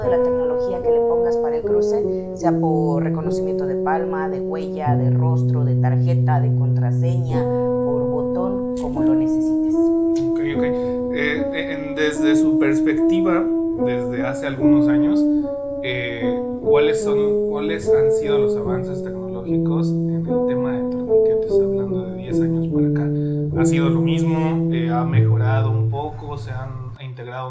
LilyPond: \new Staff \with { instrumentName = "tuba" } { \time 4/4 \tempo 4 = 74 b4 ais4 gis8 fis8 e4 | fis2 b,2~ | b,4 b2 dis'4 | e'4 b4 cis'4 dis'4 |
e'4 b8 cis'8 d'4 cis'4 | b8 a8 gis4 a8 gis8 fis4 | e4 b4 a8 g8 fis8 e8 | d4 e2 a,4 | }